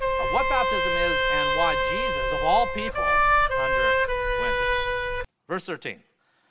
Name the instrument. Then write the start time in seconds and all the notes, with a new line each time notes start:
oboe
0.00 C5
2.94 D5
3.49 C5
4.07 B4